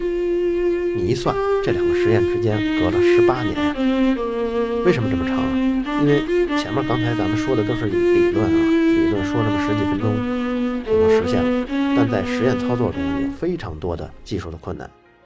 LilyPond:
\new Staff \with { instrumentName = "viola" } { \time 4/4 \tempo 4 = 144 f'2. g'4 | f'2 dis'4 f'4 | dis'8 d'8 c'4 ais2 | c'2 d'8 dis'8 f'8 d'8 |
dis'2. f'4 | e'2 d'2 | b2 a4 b4 | cis'4 b2 cis'4 | }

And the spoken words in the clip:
你一算，这两个实验之间隔了十八年呀。为什么这么长啊？因为前面刚才咱们说的都是理论啊，理论说这么十几分钟就能实现了，但在实验操作中有非常多的技术的困难。